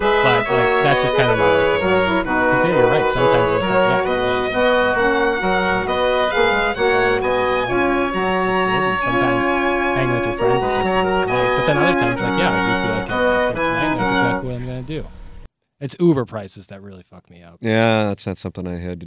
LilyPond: <<
  \new Staff \with { instrumentName = "violin" } { \time 4/4 \tempo 4 = 133 e''2 dis''4 cis''4~ | cis''4 b'2 cis''4~ | cis''4 dis''2 fis''4~ | fis''4 dis''4 f''4 fis''4 |
gis''2 ais''2 | gis''2. ais''4~ | ais''4 gis''2 fis''4~ | fis''4 dis''4 gis''4 fis''4 | }
  \new Staff \with { instrumentName = "oboe" } { \time 4/4 b'4 cis''4. b'4. | ais'4 fis'4 b'2 | ais'4 b'4 fis'2 | ais'4 b'2 cis''4 |
dis''4 cis''2.~ | cis''2.~ cis''8 b'8 | cis''8 ais'8 dis''4 cis''8 gis'8 ais'4~ | ais'4 fis'4 b'4 ais'4 | }
  \new Staff \with { instrumentName = "saxophone" } { \time 4/4 gis'4 fis'4. gis'16 a'16 gis'4 | fis'8 e'8 dis'4 fis'4 gis'4 | fis'2 b4 cis'4 | fis'2 gis'4 fis'4~ |
fis'4 f'4 fis'2 | f'2. fis'4~ | fis'2 f'4 cis'4~ | cis'4 b4 e'8 dis'8 cis'4 | }
  \new Staff \with { instrumentName = "bassoon" } { \time 4/4 gis4 ais4 b4 e4 | fis4 b,4 dis4 e4 | fis4 b,4 b4 ais4 | fis4 b4 ais8 gis8 ais4 |
b4 cis'4 fis2 | cis'2. ais8 gis8 | fis4 b4 cis'4 fis4~ | fis4 b4 e4 fis4 | }
>>